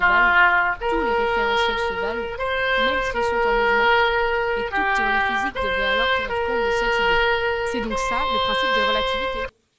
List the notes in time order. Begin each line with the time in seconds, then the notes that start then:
0.00 F4
0.80 A#4
2.38 C5
3.14 A#4
4.71 G4
5.55 C5
6.28 A#4
7.89 C5